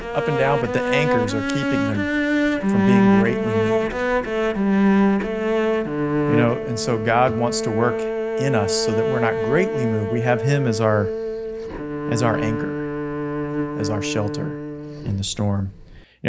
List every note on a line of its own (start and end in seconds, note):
0.00 0.64 A#3
0.64 1.28 B3
1.28 1.93 C#4
1.95 2.60 D4
2.61 3.25 G3
3.25 3.91 A3
3.91 4.23 B3
4.25 4.55 A3
4.55 5.20 G3
5.22 5.85 A3
5.85 6.48 D3
6.48 11.69 A3
11.77 15.04 D3